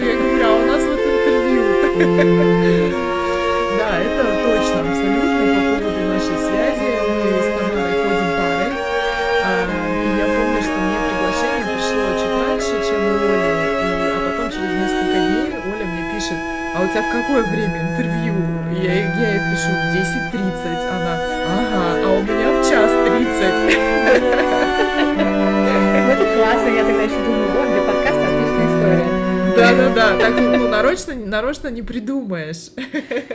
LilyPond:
<<
  \new Staff \with { instrumentName = "violin" } { \time 4/4 \tempo 4 = 62 c''2. cis''4 | dis''4 f''4 dis''2 | f''4 g''4 gis''2~ | gis''4 e''2 fis''4 |
gis''2.~ gis''8 g''8~ | g''4 fis''2 e''4 | fis''8 g''8 fis''4 e''2 | d''2 cis''4 d''4 | }
  \new Staff \with { instrumentName = "violin" } { \time 4/4 g'4 a'8 g'8 a'4 ais'4 | gis'2. c''4 | cis''2 c''4 cis''4 | dis''4 cis''2 b'4~ |
b'1~ | b'2~ b'8 a'8 g'4 | c''4 fis'4 b'4 a'8 g'8 | fis'1 | }
  \new Staff \with { instrumentName = "viola" } { \time 4/4 e'4 f'2. | dis'4 cis'4 dis'4 gis'4~ | gis'4 ais'4 dis'2 | gis'2. fis'4 |
e'1~ | e'2 dis'4 e'4~ | e'4 d'2 cis'4~ | cis'4 b4. ais8 b4 | }
  \new Staff \with { instrumentName = "cello" } { \time 4/4 c'4 f'4 f4 ais4 | c'4 cis'4 c'4 gis4 | cis'4 ais4 gis4 ais4 | c'4 cis'2 dis'4 |
e'2 e2~ | e4 b2 c'8 b8 | a4 b8 d'8 g4 a4 | b4 d8 e8 fis4 b,4 | }
>>